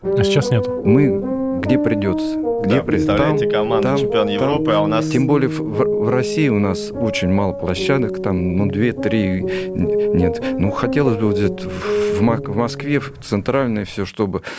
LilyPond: \new Staff \with { instrumentName = "tuba" } { \time 4/4 \tempo 4 = 147 g4 b4 g4 c'4 | d'4 dis'4 ais4 dis4 | gis4 g8 gis8 ais4 dis4~ | dis2 gis2~ |
gis4 cis'2 fis4~ | fis4 cis4 cis'4 fis4 | gis4 ais8 c'8 cis'8 c'8 ais8 gis8 | fis4 gis4 cis2 | }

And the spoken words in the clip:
А сейчас нету. Мы где придется. Где Да, представляете, там, команда там, чемпион там. Европы, а у нас... Тем более в, в- России у нас очень мало площадок, там, ну, две-три н- нет. Ну, хотелось бы где-то в, в Москве, в центральной все, чтобы